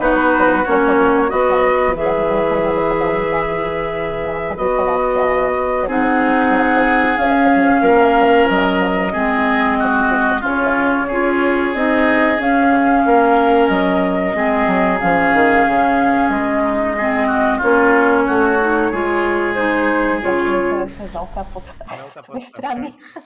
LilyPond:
<<
  \new Staff \with { instrumentName = "flute" } { \time 4/4 \tempo 4 = 92 b'4 cis''4 dis''4 e''4~ | e''2. dis''4~ | dis''4 fis''2 f''4~ | f''4 dis''2. |
cis''2 dis''4 f''4~ | f''4 dis''2 f''4~ | f''4 dis''2 cis''4~ | cis''2 c''4 cis''4 | }
  \new Staff \with { instrumentName = "oboe" } { \time 4/4 fis'2 b'2~ | b'1~ | b'4 gis'2. | ais'2 gis'4 fis'4 |
f'4 gis'2. | ais'2 gis'2~ | gis'4. dis'8 gis'8 fis'8 f'4 | fis'4 gis'2. | }
  \new Staff \with { instrumentName = "clarinet" } { \time 4/4 dis'4 cis'4 fis'4 gis'4~ | gis'2. fis'4~ | fis'4 dis'2 cis'4~ | cis'2 c'2 |
cis'4 f'4 dis'4 cis'4~ | cis'2 c'4 cis'4~ | cis'2 c'4 cis'4~ | cis'8 dis'8 f'4 dis'4 f'4 | }
  \new Staff \with { instrumentName = "bassoon" } { \time 4/4 b4 ais4 b4 e4~ | e2. b4~ | b4 c'2 cis'4 | ais4 fis4 gis2 |
cis4 cis'4 c'4 cis'4 | ais4 fis4 gis8 fis8 f8 dis8 | cis4 gis2 ais4 | a4 gis2 cis4 | }
>>